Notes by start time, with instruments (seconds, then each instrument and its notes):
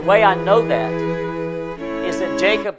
0.00 cello E3, viola E4, violin G#4 B4
1.76 cello A3, viola C#4, violin E4 C#5
2.21 cello G#3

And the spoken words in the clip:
way I know that is that Jacob